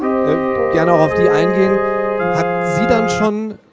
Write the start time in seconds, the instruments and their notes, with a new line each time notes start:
0.00 tuba C4, trombone G4, horn C5, trumpet D#5
0.55 tuba A#3
1.09 tuba G#3, trombone G#4
1.66 tuba G3
2.18 tuba F3, trumpet F5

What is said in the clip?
äh, gerne auch auf die eingehen. Hat sie dann schon